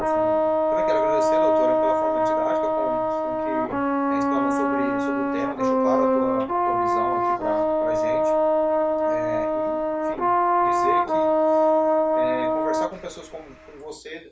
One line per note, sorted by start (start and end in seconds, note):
0.00 3.69 D#4
3.71 5.56 C#4
5.56 6.48 C4
6.48 7.40 F4
7.40 10.17 D#4
10.18 11.07 F4
11.07 12.91 D#4